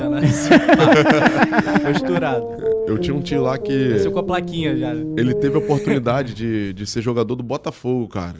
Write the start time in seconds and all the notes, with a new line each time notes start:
0.00 D4
0.64 D#4
1.65 D4
1.98 C4
2.28 A#3
2.61 A3
2.96 F3
3.30 A#3
3.60 G#3
3.94 G3
4.25 F3
4.58 D#3
5.24 G#3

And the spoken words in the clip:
Já nasceu. Posturado. Eu tinha um tio lá que Nasceu com a plaquinha já, né? ele teve a oportunidade de, de ser jogador do Botafogo, cara.